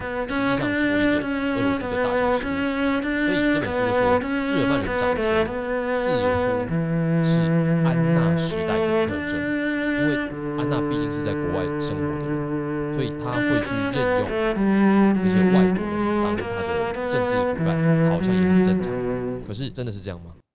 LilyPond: \new Staff \with { instrumentName = "cello" } { \time 4/4 \tempo 4 = 99 b8 cis'8 d'4 cis'4 b4 | cis'4 d'4 b4 cis'4 | b8 a8 b2 e4~ | e2 a4 d'4~ |
d'4 d2.~ | d2 d'8 cis'8 b8 a8 | g4 fis4 gis4 ais4 | b4 e4 fis4 b,4 | }